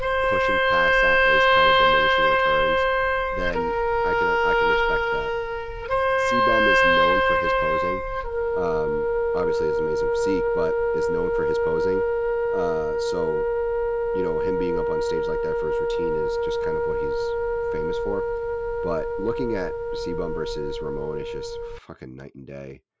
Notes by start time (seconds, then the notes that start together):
0.00 C5
3.53 A#4
5.89 C5
8.24 A#4